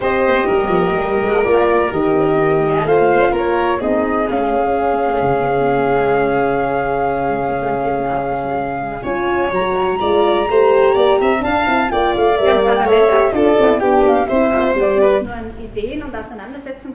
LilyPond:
<<
  \new Staff \with { instrumentName = "flute" } { \time 4/4 \tempo 4 = 126 dis''2. d''4 | dis''2 f''4 cis''4 | dis''4 f''2.~ | f''1~ |
f''2. gis''4 | ais''1 | a''4 g''8 f''8 e''8 f''16 g''16 e''4 | d''4 g''8 f''8 e''4 d''4 | }
  \new Staff \with { instrumentName = "violin" } { \time 4/4 c''4 ais'2.~ | ais'2 c''4 ais'4 | gis'1~ | gis'1~ |
gis'2. cis''4~ | cis''4 d''4 c''4 d''8 e''8 | f''4 d''2 cis''4 | a'4 g'4 c''4. b'8 | }
  \new Staff \with { instrumentName = "horn" } { \time 4/4 g'2. f'4 | g'2 f'2 | dis'4 cis'2.~ | cis'1~ |
cis'2. f'4 | fis'4 f'4 g'2 | d'8 e'8 f'4 ais'4 a'8 g'8 | f'8 e'8 d'4 e'8 f'8 g'4 | }
  \new Staff \with { instrumentName = "tuba" } { \time 4/4 c'4 g8 f8 g8 gis8 ais4 | dis2 a4 ais4 | c'4 cis'2 cis4~ | cis1~ |
cis2. cis'4 | fis4 gis4 a4 ais8 c'8 | d'8 c'8 ais8 a8 g4 a4 | d'8 c'8 b4 c'4 g4 | }
>>